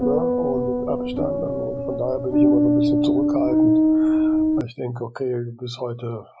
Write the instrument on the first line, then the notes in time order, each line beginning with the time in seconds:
tuba
0.00 B3
1.16 C#4
2.31 D4
3.46 D#4